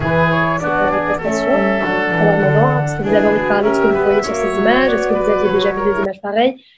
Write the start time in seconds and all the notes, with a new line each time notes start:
0.00 E3 E4 G#4 B4
0.31 C#5
0.59 B3 D4 F#4 D5
0.91 G#4
1.17 A3 C#4 A4
1.24 E5
1.51 G3
1.81 F#3 D4 F#5
2.11 E3
2.42 D3
3.02 D4 E4 G#4 B4
3.37 F#4
3.61 C#4 G4 A#4 E5
3.93 B3 B4
4.22 A#3 F#4 C#5
4.56 F#3
4.85 B3 D5
5.13 B4
5.44 F#3 C#5
5.76 A#4
5.92 E4